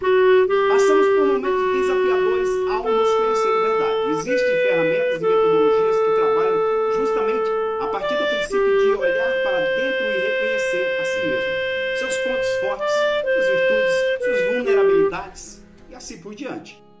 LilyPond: \new Staff \with { instrumentName = "clarinet" } { \time 4/4 \tempo 4 = 127 fis'4 g'2 fis'4~ | fis'2 a'2~ | a'4 b'2 a'4~ | a'1~ |
a'4 d''4 g'4 c''4~ | c''1~ | c''2. d''4 | c''2 b'4 g'4 | }